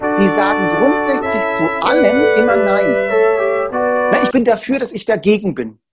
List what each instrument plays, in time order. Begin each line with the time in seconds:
0.00 tuba D4, trombone F#4, horn A4, trumpet D5
1.21 tuba C#4, trombone E4, trumpet E5
1.85 tuba B3, trombone B4, horn D5, trumpet F#5
2.17 tuba A3
2.48 tuba G3, trumpet E5
3.07 tuba A3, trombone A4, horn C#5
3.38 trombone G4
3.70 tuba B3, trombone F#4, horn B4, trumpet D5